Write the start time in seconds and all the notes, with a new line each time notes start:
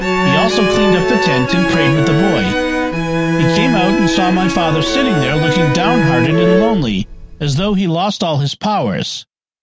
0.00 F#3 F#4 C#5 A5
0.49 G#3 D5 G#5
0.74 A5
0.96 A3 C#5
1.21 B3
1.45 C#4 E4 G#5
1.71 B3
1.93 A3 F#5
2.42 B3 D#4 B4
2.91 E3 E4 G#5
3.89 E4
4.12 D#4
4.37 C#4 C#5
4.58 B3
4.87 A3 F#5
5.33 B3 D#4 B4
5.81 E3 E4 G#5
6.29 A3 A4 C#5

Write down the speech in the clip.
He also cleaned up the tent and prayed with the boy. He came out and saw my father sitting there looking downhearted and lonely, as though he lost all his powers.